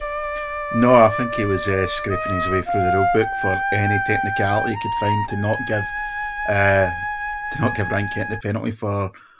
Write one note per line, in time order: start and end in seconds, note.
0.00 2.09 D5
2.09 2.61 D#5
2.65 3.18 F5
3.18 4.74 G5
4.74 5.26 A#5
5.27 8.41 G#5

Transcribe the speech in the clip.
no i think he was uh, scraping his way through the rule book for any technicality he could find to not give uh to not give ryan kent the penalty for